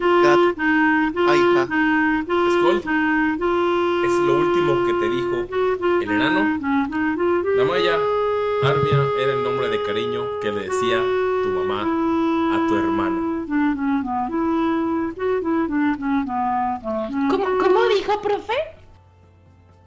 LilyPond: \new Staff \with { instrumentName = "clarinet" } { \time 4/4 \tempo 4 = 107 f'4 dis'4 f'4 dis'4 | f'4 dis'4 f'2~ | f'4.~ f'16 fis'8 f'8 dis'4 cis'16~ | cis'16 dis'8 f'8 g'8 gis'2~ gis'16~ |
gis'2. fis'4~ | fis'4 e'2. | d'8 cis'8 b8 e'4. fis'8 e'8 | d'8 cis'8 b4 a8 cis'8 fis'4 | }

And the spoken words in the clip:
Gat Aiha. Skold, es lo último que te dijo el enano. Damaya, Armia era el nombre de cariño que le decía tu mamá a tu hermana. ¿Cómo, cómo dijo, profe?